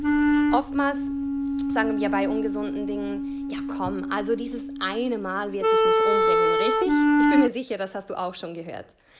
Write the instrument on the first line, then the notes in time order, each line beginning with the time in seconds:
clarinet
0.00 D4
0.61 C#4
5.61 A4
6.86 D4